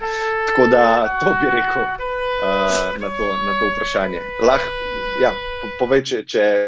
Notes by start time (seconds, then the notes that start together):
0.00 A4
1.03 F#4
1.99 B4
3.00 C#5
4.01 B4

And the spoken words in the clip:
Tako da to bi rekel uh, na, to, na to vprašanje. Lah, ja, povej, če, če,